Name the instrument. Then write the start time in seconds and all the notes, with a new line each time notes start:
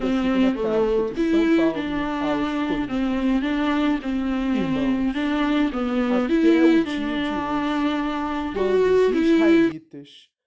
viola
0.00 C4
0.55 A3
1.16 E4
1.74 D4
2.88 C4
3.42 D4
4.02 C4
5.14 D4
5.72 B3
6.29 E4
6.85 D4
8.55 F#4
9.13 E4